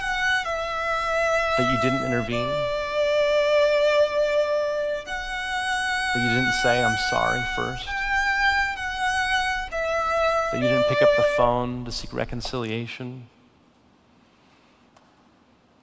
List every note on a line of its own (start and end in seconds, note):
0.00 0.44 F#5
0.44 2.29 E5
2.31 5.05 D5
5.05 7.82 F#5
7.86 8.76 G5
8.76 9.68 F#5
9.71 10.61 E5
10.61 11.53 D5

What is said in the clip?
That you didn't intervene? That you didn't say, I'm sorry first? That you didn't pick up the phone to seek reconciliation?